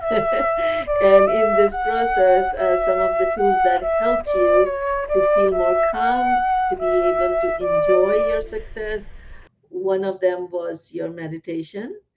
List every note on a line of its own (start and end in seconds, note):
0.00 0.85 E5
0.86 1.27 D5
1.27 1.69 E5
1.70 2.55 F#5
2.56 3.37 E5
3.37 3.79 F#5
3.80 4.23 E5
4.25 4.65 D5
4.65 5.07 C#5
5.08 5.50 D5
5.51 5.92 E5
5.92 6.77 F#5
6.78 7.60 E5
7.60 8.45 D5